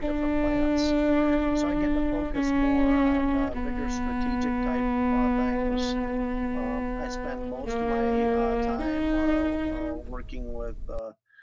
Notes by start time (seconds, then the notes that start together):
0.00 D4
2.33 C#4
3.53 B3
7.65 A#3
8.78 D#4